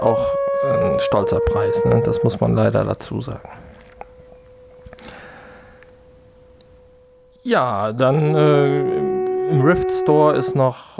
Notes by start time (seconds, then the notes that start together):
0.00 C#5
1.19 A#4
2.36 B4
8.24 F#4